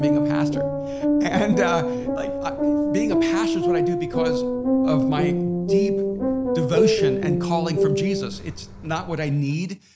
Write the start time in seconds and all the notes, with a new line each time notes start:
0.00 D4
0.53 C#4
1.00 D4
1.31 C#4
1.52 B3
2.05 C#4
2.57 D4
3.10 E4
3.60 F4
4.13 B3
4.64 C4
5.17 F3
5.67 G3
6.20 C4
6.44 B3
6.73 A3
6.97 G3
7.22 F3
7.75 G3